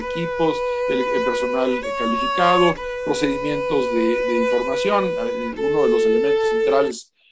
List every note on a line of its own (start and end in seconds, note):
0.00 1.82 B4
1.82 2.74 C#5
2.76 5.53 B4
5.56 6.91 A4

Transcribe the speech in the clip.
equipos, el, personal calificado, procedimientos de, información. Eh, uno de los elementos centrales